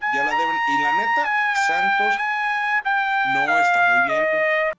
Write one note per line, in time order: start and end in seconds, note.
0.00 0.30 G#5
0.30 1.24 A#5
1.24 1.56 G#5
1.56 2.18 G5
2.18 2.81 G#5
2.84 3.47 G5
3.47 4.09 F5
4.09 4.72 D#5